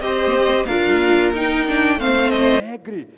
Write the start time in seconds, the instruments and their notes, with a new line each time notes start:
0.00 cello C4, viola G4, violin C5 D#5
0.66 cello D4, viola F4, violin A#4 F5
1.33 cello D#4, viola D#4, violin G5
1.67 viola D4
1.96 cello A3, viola C4, violin C5 F5
2.29 violin D#5